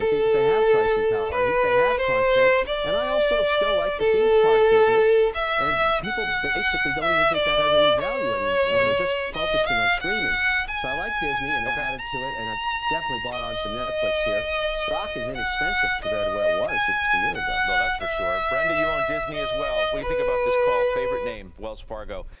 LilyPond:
\new Staff \with { instrumentName = "violin" } { \time 4/4 \tempo 4 = 90 a'2 b'4 c''4 | d''2 a'2 | e''4 fis''4. e''8 d''4 | cis''2 dis''8 f''8 fis''4 |
gis''2 ais''2 | dis''2. fis''4 | dis''4 gis''4 fis''4 e''4~ | e''4 dis''4 b'2 | }